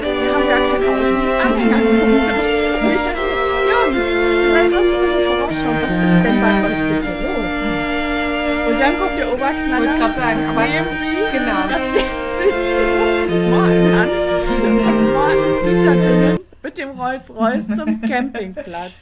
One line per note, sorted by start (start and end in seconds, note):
0.00 0.81 B3
0.00 0.78 D4
0.00 1.59 G4
0.00 0.79 D5
0.81 2.35 C4
0.81 1.58 C4
0.81 1.58 E5
1.58 2.36 A3
1.58 2.74 A4
1.58 3.14 F5
2.35 3.92 A#3
2.35 3.12 D4
2.74 3.13 A#4
3.14 3.93 G4
3.14 4.71 C5
3.14 3.91 E5
3.91 4.71 A3
3.91 5.48 F4
3.91 4.69 F5
4.71 5.49 A#3
4.71 11.72 A#4
4.71 5.49 D5
5.48 5.87 D#3
5.48 7.03 D#4
5.48 7.00 G5
5.87 6.25 F3
6.25 6.64 G3
6.66 7.03 D#3
7.00 9.37 A#3
7.00 9.37 D4
7.00 9.34 F5
9.38 12.49 D#4
9.38 10.16 D#4
9.38 12.49 G5
10.17 10.91 D#3
10.91 11.30 D#4
11.32 11.71 D4
11.72 12.07 C4
11.72 13.28 C5
12.07 12.46 A#3
12.49 13.28 A3
12.49 14.82 F4
12.49 13.26 F5
13.28 14.06 F3
13.28 14.06 A4
13.28 14.04 D#5
14.04 14.84 A#3
14.04 15.62 A#4
14.04 14.43 D5
14.46 16.37 C5
14.82 15.61 D#3
14.82 15.60 G4
15.61 16.37 F3
15.61 15.99 F4
15.61 16.37 A4
15.99 16.37 D#4